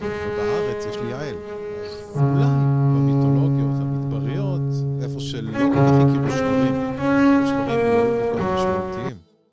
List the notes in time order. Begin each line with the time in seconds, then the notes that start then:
0.01 G#3
2.15 C#3
5.53 C#4
5.74 C#3
6.29 C4
6.98 C#4
7.67 A#3
8.39 F#3